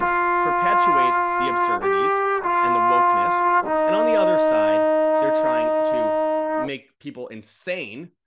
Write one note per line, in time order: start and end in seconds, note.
0.00 1.80 F4
1.82 2.42 G4
2.43 3.64 F4
3.64 6.67 D#4